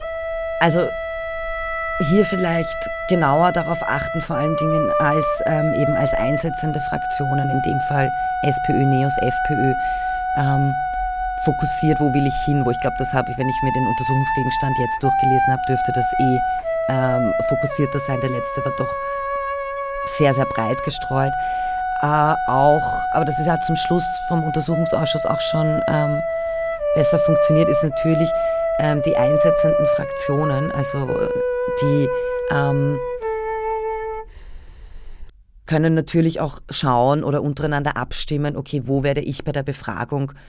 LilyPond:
\new Staff \with { instrumentName = "flute" } { \time 4/4 \tempo 4 = 56 e''1 | d''4 e''4 fis''2~ | fis''1~ | fis''8 a''4. g''8 fis''4 e''8~ |
e''8 cis''2. fis''8~ | fis''2. e''4~ | e''4 d''4 e''4 d''4 | cis''4 b'2 a'4 | }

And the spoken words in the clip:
also hier vielleicht genauer darauf achten, vor allen Dingen als ähm, eben als einsetzende Fraktionen, in dem Fall SPÖ, NEOS, FPÖ, ähm, fokussiert, wo will ich hin, wo ich glaube, das habe ich, wenn ich mir den Untersuchungsgegenstand jetzt durchgelesen habe, dürfte das eh ähm, fokussierter sein. Der letzte war doch sehr, sehr breit gestreut. Äh, auch, aber das ist ja zum Schluss vom Untersuchungsausschuss auch schon ähm, besser funktioniert, ist natürlich ähm, die einsetzenden Fraktionen, also die ähm, können natürlich auch schauen oder untereinander abstimmen, okay, wo werde ich bei der Befragung